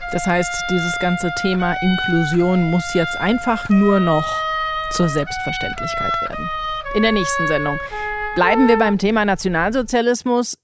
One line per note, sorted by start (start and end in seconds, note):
0.00 1.58 F5
1.58 2.37 F#5
2.38 3.69 F5
3.69 5.26 D#5
5.26 5.76 F#5
5.76 6.29 E5
6.32 6.84 D#5
6.84 7.89 C#5
7.91 8.42 G#4
8.42 8.94 A4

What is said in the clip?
Das heißt, dieses ganze Thema Inklusion muss jetzt einfach nur noch zur Selbstverständlichkeit werden. In der nächsten Sendung. Bleiben wir beim Thema Nationalsozialismus.